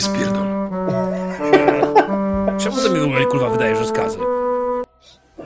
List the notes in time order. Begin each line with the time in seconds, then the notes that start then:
0.01 G3
0.70 F#3
1.37 D3
2.06 G3
2.73 C4
3.12 B3
3.44 A3
4.17 B3